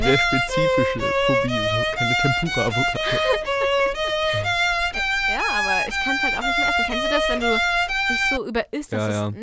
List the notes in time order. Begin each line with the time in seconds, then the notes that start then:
0.01 F5
0.49 C5
0.99 C#5
1.48 D#5
1.95 F5
2.45 F#5
2.70 F5
2.94 D#5
3.45 C#5
3.94 D#5
4.43 F5
4.93 G5
5.39 G#5
5.90 G5
6.41 F5
6.89 D#5
7.40 F5
7.88 G5